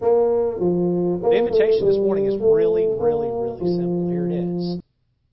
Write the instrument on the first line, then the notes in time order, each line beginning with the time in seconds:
tuba
0.01 A#3
0.59 F3
1.22 A#3
1.49 A3
1.80 G3
2.40 A3
2.99 A#3
3.60 F3